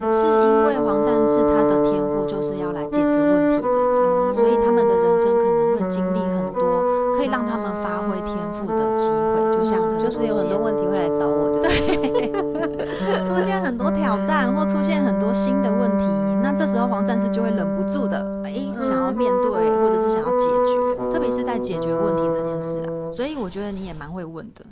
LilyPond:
\new Staff \with { instrumentName = "bassoon" } { \time 4/4 \tempo 4 = 83 a4 d2. | d'4 b4 ais2 | fis4 b4 gis2 | a2 d2~ |
d2 fis4 g4~ | g1~ | g2 c'8 b8 a4 | b4 b,4 e2 | }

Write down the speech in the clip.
是因为黄战士他的天赋就是要来解决问题的，哦，所以他们的人生可能会经历很多可以让他们发挥天赋的机会，就像可能就是有很多问题会来找我，就对，出现很多挑战或出现很多新的问题，那这时候黄战士就会忍不住的哎想要面对或者是想要解决，特别是在解决问题这件事啦。所以我觉得你也蛮会问的。